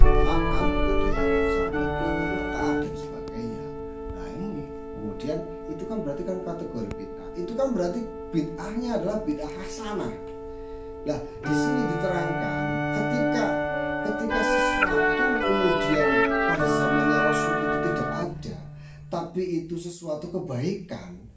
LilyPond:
<<
  \new Staff \with { instrumentName = "trumpet" } { \time 4/4 \tempo 4 = 105 d''2 e''4 fis''4~ | fis''4 e''2.~ | e''1~ | e''1~ |
e''1 | fis''1~ | fis''4 g''4 fis''4 e''4~ | e''4 d''2. | }
  \new Staff \with { instrumentName = "oboe" } { \time 4/4 a'1~ | a'1~ | a'1~ | a'1~ |
a'1~ | a'1~ | a'4 b'4 fis'4 b'4 | a'8 g'8 fis'2. | }
  \new Staff \with { instrumentName = "saxophone" } { \time 4/4 fis'8 e'8 d'4 cis'4 d'4~ | d'4 cis'2.~ | cis'1~ | cis'1~ |
cis'1 | d'1~ | d'1 | cis'4 a2. | }
  \new Staff \with { instrumentName = "tuba" } { \time 4/4 d8 e8 fis8 g8 a4 d8 e8 | fis8 d8 a2.~ | a1~ | a1~ |
a1 | d2. d'4 | cis'4 b4 a4 g4 | a4 d2. | }
>>